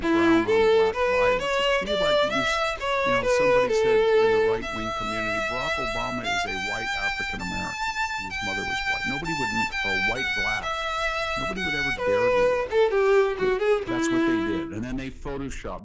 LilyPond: \new Staff \with { instrumentName = "violin" } { \time 4/4 \tempo 4 = 130 e'4 a'4 b'4 cis''4 | d''4 e''4 cis''4 b'4 | a'2 e''2~ | e''4. f''8 g''2 |
a''2 g''2 | a''4 g''4 fis''4 e''4~ | e''4 fis''4 b'4. a'8 | g'4 fis'8 gis'8 e'2 | }